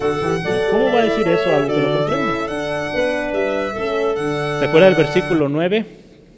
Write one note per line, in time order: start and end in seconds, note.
0.00 0.19 D3
0.00 0.21 F#4
0.00 0.37 A4
0.00 0.82 F#5
0.20 0.41 E3
0.20 0.43 G4
0.43 0.66 F#3
0.43 1.02 A4
0.43 1.24 D5
0.66 0.84 G3
0.84 1.66 A3
0.84 1.68 E5
1.02 1.22 E4
1.24 1.45 A4
1.24 1.66 C#5
1.46 1.66 G4
1.66 2.08 D3
1.66 2.07 F#4
1.66 2.91 A4
1.66 2.08 D5
2.08 2.48 C#4
2.08 2.48 E4
2.08 2.47 E5
2.47 2.89 D4
2.47 3.73 D4
2.47 3.31 F#5
2.93 3.32 B3
2.93 3.73 B4
3.32 3.74 G3
3.32 4.15 E5
3.73 4.17 A3
3.73 4.15 C#4
3.73 5.39 A4
4.15 5.40 D3
4.15 5.40 D4
4.15 5.40 F#5